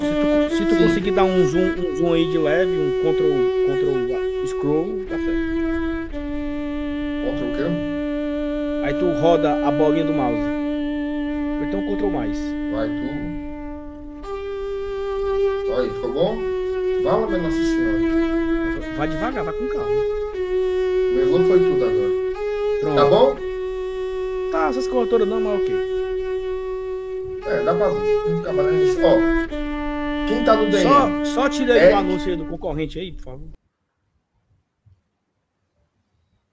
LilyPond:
\new Staff \with { instrumentName = "viola" } { \time 4/4 \tempo 4 = 59 d'8 e'8 fis'8 e'16 fis'2~ fis'16~ | fis'4 e'4 d'2~ | d'1~ | d'2 g'2 |
fis'4 e'4. dis'8 gis'4 | fis'2 gis'4 fis'4~ | fis'2. gis'4 | fis'8 e'8 d'2. | }